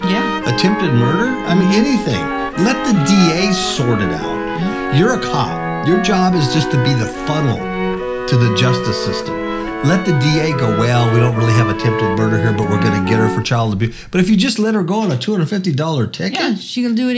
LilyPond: <<
  \new Staff \with { instrumentName = "oboe" } { \time 4/4 \tempo 4 = 143 dis''4 c''8 cis''8 dis''4 c''4~ | c''4 cis''4 dis''4 e''4 | dis''4 cis''4 b'4 cis''4 | dis''4 cis''2 b'4~ |
b'4 cis''4 fis''4 dis''4~ | dis''2 e''4 fis''4~ | fis''4 e''4 cis''4 d''4 | cis''4 b'4 cis''4 a'4 | }
  \new Staff \with { instrumentName = "flute" } { \time 4/4 ais'4 gis'4 ais'4 gis'4~ | gis'4. g'8 gis'2 | fis'4 e'8 fis'8 gis'4 fis'4~ | fis'4 gis'4 fis'2~ |
fis'4. gis'8 ais'4 b'4~ | b'2. cis''4 | b'2 e'2 | a'4 gis'2 fis'4 | }
  \new Staff \with { instrumentName = "clarinet" } { \time 4/4 dis'1~ | dis'4 cis'4 dis'4 cis'8 b8 | a8 b8 cis'8 d'8 e'4 cis'4 | b2 ais4 dis'4~ |
dis'4 cis'4 fis'2~ | fis'2 e'2 | dis'4 gis'4 a'4 e'4~ | e'2 cis'2 | }
  \new Staff \with { instrumentName = "cello" } { \time 4/4 g4 gis4 g4 gis4~ | gis4 ais4 c'4 cis'4 | fis8 gis8 a4 gis4 ais4 | b4 e4 fis4 b,4 |
b4 ais4 fis4 b4 | fis4 a4 gis4 a4 | b4 e4 a4 gis4 | a4 e4 f4 fis4 | }
>>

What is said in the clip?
Mm-hmm. Yeah. Mm-hmm. Attempted murder? I mean, anything. Let the DA sort it out. Yep. You're a cop. Your job is just to be the funnel to the justice system. Let the DA go, well, we don't really have attempted murder here, but we're going to get her for child abuse. But if you just let her go on a $250 ticket, Yeah, she'll do it